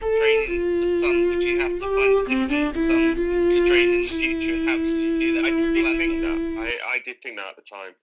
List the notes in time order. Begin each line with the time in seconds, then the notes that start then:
0.01 A4
0.47 F4
1.81 G4
2.27 C4
2.49 D4
2.74 E4
3.16 F4
4.10 E4